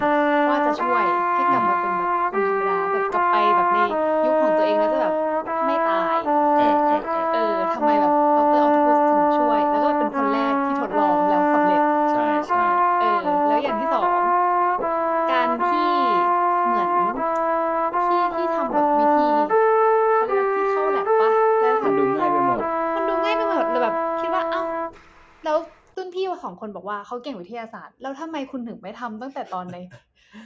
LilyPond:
\new Staff \with { instrumentName = "trombone" } { \time 4/4 \tempo 4 = 77 d'4 f'2 g'4 | f'4 dis'2 e'4 | d'4 e'4 d'2~ | d'4 cis'4 d'2 |
f'4 d'8 e'8 f'4 e'4 | f'2 e'4 f'8 e'8 | d'4 a'4 g'4 a'4 | g'8 f'8 e'2. | }